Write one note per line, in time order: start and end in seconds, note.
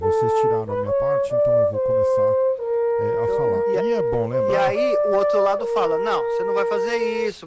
0.01 0.66 A4
0.67 0.85 B4
0.85 1.29 C#5
1.30 1.73 D5
1.73 2.58 C5
2.58 4.31 A#4
4.31 4.74 C5
4.74 5.59 D5
5.59 7.32 A#4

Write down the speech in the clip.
vocês tiraram a minha parte, então eu vou começar é, a então, falar. E, e, é bom lembrar. E aí o outro lado fala: não, você não vai fazer isso,